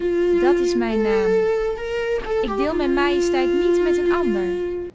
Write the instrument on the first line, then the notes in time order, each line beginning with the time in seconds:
viola
0.00 F4
0.89 A4
1.77 A#4
2.25 A4
2.47 G4
2.70 F4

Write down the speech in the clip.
dat is mijn naam. Ik deel mijn majesteit niet met een ander,